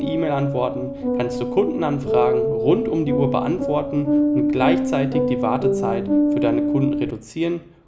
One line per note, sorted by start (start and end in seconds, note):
0.00 1.02 C#4
1.02 2.03 B3
2.05 3.06 A3
3.06 3.56 B3
3.57 4.04 C#4
4.04 4.55 D4
4.59 5.10 C4
5.12 5.60 B3
5.60 6.06 G3
6.06 7.08 D4